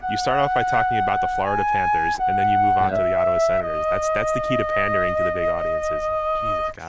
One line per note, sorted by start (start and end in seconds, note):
0.00 1.43 F#5
1.43 2.16 G#5
2.17 2.90 F#5
2.90 3.62 E5
3.62 6.73 D#5